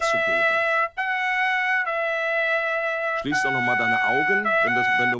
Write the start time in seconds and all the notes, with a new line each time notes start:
0.00 E5
0.96 F#5
1.85 E5
3.30 F#5
4.44 E5
4.67 F#5